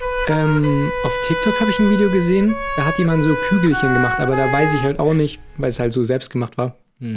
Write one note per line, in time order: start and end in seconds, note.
0.00 0.28 B4
0.28 0.59 A#4
0.62 2.47 B4
2.47 3.07 C#5
3.07 3.69 B4
3.71 4.31 F#4
4.31 4.93 G#4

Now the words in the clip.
ähm, auf TikTok habe ich ein Video gesehen, da hat jemand so Kügelchen gemacht, aber da weiß ich halt auch nicht, weil es halt so selbst gemacht war, Hm.